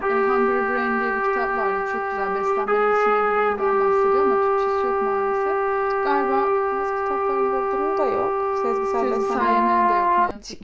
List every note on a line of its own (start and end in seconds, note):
0.01 2.67 G4
2.67 3.56 G#4
3.57 9.39 G4
9.39 10.29 F4